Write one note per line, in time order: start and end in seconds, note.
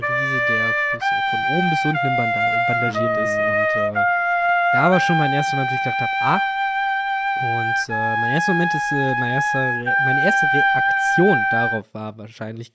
0.01 1.00 D5
1.00 1.94 G5
1.94 2.92 F5
2.93 3.92 D#5
3.94 4.91 F5
4.91 7.86 G5
7.87 9.84 G#5
9.85 11.81 G5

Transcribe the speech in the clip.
Riese, der von oben bis unten im Banda bandagiert mm. ist. Und äh, da war schon mein erster Moment, wo ich gedacht habe, ah, und äh, mein erster Moment ist, äh, mein erster meine erste Reaktion darauf war wahrscheinlich